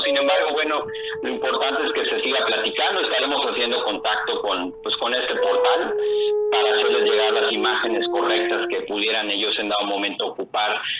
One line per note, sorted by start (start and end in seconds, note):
0.00 0.47 C#5
0.47 5.35 A4
5.35 5.84 B4
5.86 7.54 G#4
7.54 7.78 F#4
7.81 8.79 F4